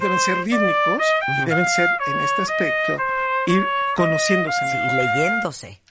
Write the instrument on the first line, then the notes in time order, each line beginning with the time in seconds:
trumpet
0.00 C5
0.51 D5
0.98 D#5
1.21 G5
1.49 F5
1.99 C#5
2.47 D#5
2.98 C5
3.47 C#5
3.97 D#5
4.47 F5